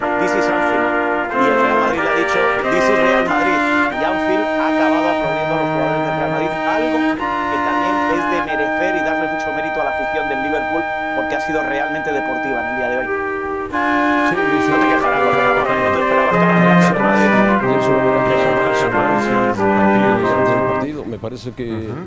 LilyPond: <<
  \new Staff \with { instrumentName = "trumpet" } { \time 4/4 \tempo 4 = 92 ais'2 c''4 d''4 | dis''4 f''4 g''2~ | g''2. ais''4~ | ais''8 gis''8 g''2.~ |
g''1~ | g''4 gis''4 g''4 f''4 | dis''8 d''8 dis''4 d''4 c''4~ | c''2 b'4 c''4 | }
  \new Staff \with { instrumentName = "trumpet" } { \time 4/4 f'2. ais'4 | c''4 ais'2.~ | ais'1~ | ais'1~ |
ais'1~ | ais'2~ ais'8 c''8 d''4 | c''2 b'4 g'4~ | g'4 f'4 g'2 | }
  \new Staff \with { instrumentName = "trombone" } { \time 4/4 d'2 c'4 g'4~ | g'4 f'4 dis'2~ | dis'2. f'4~ | f'4 dis'2.~ |
dis'1 | g'4 f'4 g'2~ | g'4 gis'8 f'8 d'8 dis'16 f'16 dis'4~ | dis'4 d'8 c'8 d'4 dis'4 | }
  \new Staff \with { instrumentName = "cello" } { \time 4/4 ais2 a4 ais4 | c'4 d'4 dis'2 | dis2 dis'4 d'4~ | d'4 dis'2.~ |
dis'1~ | dis'4 d'4 dis'4 b4 | c'4 f4 g4 c4 | c'8 ais8 gis4 g4 c4 | }
>>